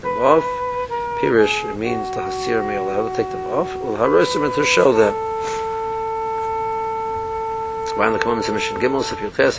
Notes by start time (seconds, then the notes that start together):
0.02 B4
0.88 A#4
1.32 G#4
1.80 F#4
3.99 B4
4.88 A4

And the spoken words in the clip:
them off. Pirish it means the hasir may allow to take them off. Well, harosim and to show them. Why the commandments of Mishnah Gimel, if you test